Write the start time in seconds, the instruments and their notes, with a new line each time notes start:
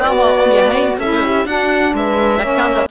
0.00 saxophone F#4, horn B4, violin D5
0.07 cello B3
0.97 cello C#4, saxophone E4, horn A4, violin E5
1.24 horn G4
1.45 cello D4, saxophone D4, horn F#4, violin F#5
1.93 cello G#3, horn B4, violin E5
2.40 cello A#3, saxophone C#4, horn C#5